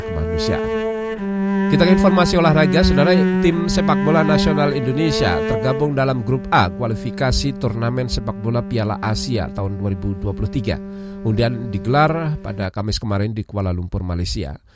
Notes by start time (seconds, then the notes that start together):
0.00 A3
1.17 G3
2.34 F#3
3.52 G3
4.70 A3
5.86 G3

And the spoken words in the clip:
kemanusiaan. Kita ke informasi olahraga, saudara tim sepak bola nasional Indonesia tergabung dalam grup A kualifikasi turnamen sepak bola Piala Asia tahun 2023. Undian digelar pada Kamis kemarin di Kuala Lumpur, Malaysia.